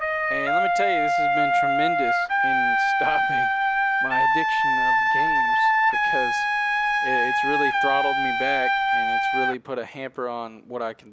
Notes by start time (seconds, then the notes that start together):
0.00 D#5
0.45 F5
2.29 G5
4.10 A5
5.92 G#5
7.71 G5